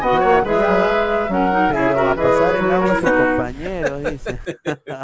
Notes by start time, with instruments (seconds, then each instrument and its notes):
0.00 bassoon B3, clarinet F#4, oboe D#5, flute F#5
0.20 bassoon A#3, oboe C#5
0.43 bassoon G#3, clarinet G#4, oboe B4, flute E5
0.67 bassoon F#3
0.87 bassoon G#3
1.28 bassoon F#3, clarinet C#4, oboe A#4, flute F#5
1.51 clarinet D#4
1.71 bassoon C#3, clarinet E4, oboe G#4, flute E5
1.94 clarinet F#4, oboe A#4
2.15 bassoon E3, clarinet G#4, oboe B4, flute D#5
2.35 flute C#5
2.57 bassoon F#3, clarinet F#4
2.80 oboe A#4
2.91 clarinet E4
3.00 bassoon B2, clarinet D#4, oboe F#4, flute B4